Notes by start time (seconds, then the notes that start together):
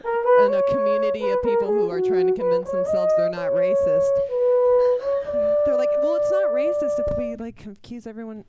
0.04 A#4
0.24 B4
0.47 C#5
1.20 B4
1.43 A#4
1.65 G#4
1.91 F#4
2.38 B4
2.65 C#5
2.85 D#5
3.34 C#5
4.29 B4
5.00 C#5
5.25 D5